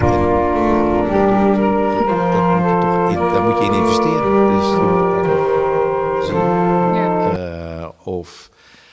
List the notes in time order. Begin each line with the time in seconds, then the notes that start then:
0.00 A#3 D4 F4 A#4
0.54 A3
1.07 G3 G4
1.57 A#4
2.06 F3 F4 C5
2.61 A4
3.14 A#3 A#4 D5
3.68 A3
4.20 G3 G4
4.74 F3
5.25 D#3 C5
6.30 F3 F4 A4
6.83 D#4